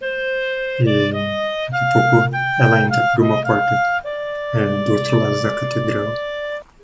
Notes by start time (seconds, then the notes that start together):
0.01 C5
0.85 D5
1.12 D#5
1.71 F5
2.32 G5
2.89 F5
3.19 D#5
3.44 F5
4.03 D5